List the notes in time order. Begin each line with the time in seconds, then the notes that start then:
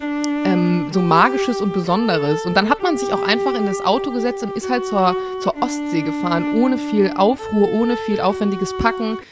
0.00 D4
0.92 G4
1.87 A4
2.79 G4
4.61 F#4
5.53 D4
7.37 A4
8.29 F#4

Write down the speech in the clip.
ähm, so magisches und Besonderes. Und dann hat man sich auch einfach in das Auto gesetzt und ist halt zur, zur Ostsee gefahren, ohne viel Aufruhr, ohne viel aufwendiges Packen.